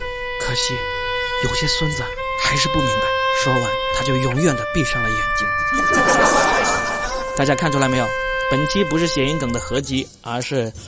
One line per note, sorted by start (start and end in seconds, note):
0.00 2.16 B4
2.16 4.34 C5
4.35 7.08 D5
7.10 9.81 C5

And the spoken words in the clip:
可惜有些孙子还是不明白。说完，他就永远的闭上了眼睛。大家看出来没有？本期不是谐音梗的合集，而是